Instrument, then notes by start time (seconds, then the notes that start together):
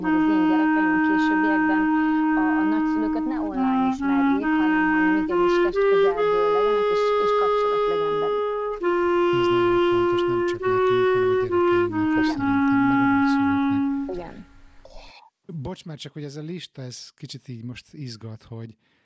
clarinet
0.00 D#4
3.52 C4
3.96 C#4
4.40 D#4
5.27 F4
5.72 G4
6.14 G#4
8.80 F4
10.59 F#4
11.47 F4
11.88 D#4
12.34 C#4